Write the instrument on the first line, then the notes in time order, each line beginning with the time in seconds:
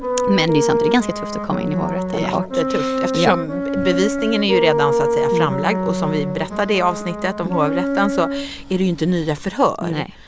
bassoon
0.00 B3
0.46 A#3
0.97 G#3
1.48 F#3
2.49 C4
3.46 C#4
4.48 A#3
5.47 F#3
6.48 G#3
7.46 C#4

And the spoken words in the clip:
Men det är samtidigt ganska tufft att komma in i hovrätten. Jättetufft eftersom ja. bevisningen är ju redan så att säga mm. framlagd och som vi berättade i avsnittet om mm. hovrätten så är det ju inte nya förhör Nej.